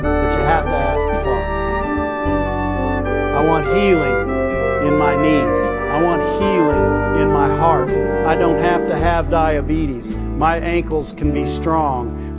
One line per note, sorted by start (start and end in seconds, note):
0.00 0.30 D4
0.00 0.63 A4
0.00 3.64 D5
0.00 0.64 F#5
0.31 0.62 C#4
0.63 0.91 B3
0.63 1.23 D4
0.63 0.95 G5
0.91 1.21 A3
0.91 1.08 B5
1.08 1.23 G5
1.21 1.82 G3
1.21 2.44 G4
1.21 1.82 A#5
1.82 2.74 D4
1.82 3.03 A5
2.44 3.04 F#4
2.75 3.04 C4
3.04 3.32 B3
3.04 4.83 G4
3.04 3.65 G5
3.32 3.63 A3
3.64 4.24 G3
3.64 3.94 C5
3.64 4.25 F5
3.94 4.24 B4
4.24 4.54 C4
4.24 5.77 C5
4.24 4.87 E5
4.59 4.85 A#3
4.83 5.45 A3
4.83 5.74 F4
4.89 5.16 F5
5.16 5.45 E5
5.45 6.08 A#3
5.45 6.36 D5
5.77 6.07 G4
5.77 6.07 A#4
6.07 6.70 F#3
6.07 7.74 D4
6.07 6.98 A4
6.40 6.69 C5
6.69 7.30 G3
6.69 7.29 A#4
7.01 7.59 G4
7.29 7.87 D3
7.29 7.86 A4
7.59 7.88 F#4
7.74 7.89 C4
7.86 9.08 G3
7.86 9.12 A#3
7.86 9.09 D4
7.86 9.07 G4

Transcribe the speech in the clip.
but you have to ask the Father. I want healing in my knees. I want healing in my heart. I don't have to have diabetes. My ankles can be strong.